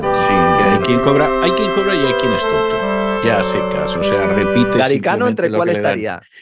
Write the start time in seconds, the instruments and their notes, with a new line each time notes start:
0.00 bassoon B3, clarinet G4, oboe D5, flute G5
0.79 bassoon C4, oboe C5, flute E5
2.01 bassoon B3
2.40 bassoon A3, clarinet A4
2.80 bassoon G3
3.22 bassoon F#3, flute D5
4.00 bassoon G3, clarinet G4, oboe B4